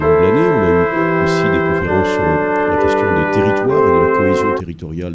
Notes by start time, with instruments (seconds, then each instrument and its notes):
0.00 tuba A3, trombone E4, horn A4, trumpet C5
0.91 tuba E3, horn G4
1.85 tuba F#3, trombone D4, horn A4
2.75 tuba G3, trumpet B4
3.23 horn G4
3.68 tuba A3, trombone C4, trumpet C5
4.16 horn F#4